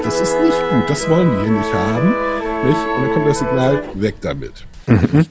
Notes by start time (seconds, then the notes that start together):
0.00 E3 B3 G#4 E5
0.98 G#3 E4 B4
1.45 A3 A4 C#5
1.92 G#3 B4 D5
2.39 A3 A4 C#5
2.91 A2
3.34 E3 B4
3.59 G#4
3.71 D4